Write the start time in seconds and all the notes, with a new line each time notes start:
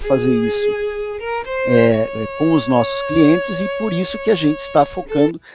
0.02 G#4
1.19 A#4
1.45 C5
1.91 C#5
5.08 A4